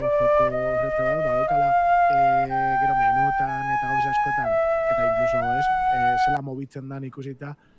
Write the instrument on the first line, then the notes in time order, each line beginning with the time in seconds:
flute
0.00 D5
0.50 D#5
1.47 F5
2.49 G5
3.46 G#5
4.44 E5
5.41 F#5